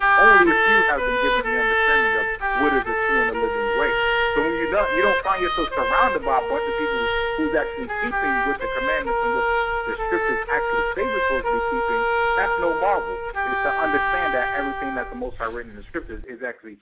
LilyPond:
\new Staff \with { instrumentName = "oboe" } { \time 4/4 \tempo 4 = 126 g'4 a'4 b'4 a'4~ | a'4 g'4 a'4 ais'4~ | ais'2 c''4 dis''4 | c''4 ais'2.~ |
ais'8 gis'8 g'4 c''4 ais'4~ | ais'4 a'4 ais'4 c''4 | ais'1 | g'1 | }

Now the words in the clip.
Only a few have been given the understanding of what is the true and the living way. So when you don't you don't find yourself surrounded by a bunch of people who's actually keeping with the commandments and what the scriptures actually say we're supposed to be keeping, that's no marvel. It's to understand that everything that the Most High written in the scriptures is actually